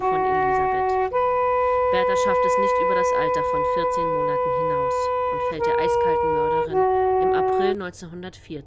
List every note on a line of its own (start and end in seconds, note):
0.00 1.10 F#4
1.11 5.55 B4
5.58 6.67 A#4
6.67 7.75 F#4